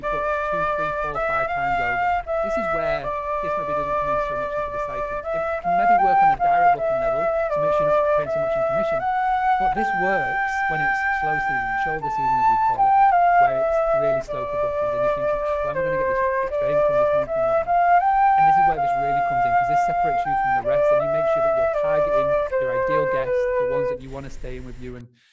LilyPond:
\new Staff \with { instrumentName = "flute" } { \time 4/4 \tempo 4 = 80 d''4. e''8 f''4 e''4 | d''2. e''8 f''8 | g''8 f''8 e''4 d''4 e''4 | fis''4 g''2. |
a''4 g''8 f''8 e''4 d''4~ | d''4 c''4 d''4 e''8 f''8 | g''4 f''2 g''8 d''8 | e''4 d''4 c''4 b'4 | }